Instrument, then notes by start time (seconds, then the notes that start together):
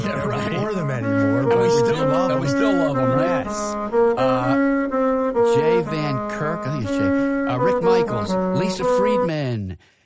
bassoon
0.02 G#3
1.00 C#4
1.44 A#3
1.97 C4
2.42 C#4
2.93 C4
3.44 G#3
3.90 A#3
4.16 C4
4.40 C#4
4.90 C4
5.33 A#3
5.85 G#3
6.82 C#4
7.57 B3
7.81 A#3
8.06 G#3
8.27 F#3
8.79 B3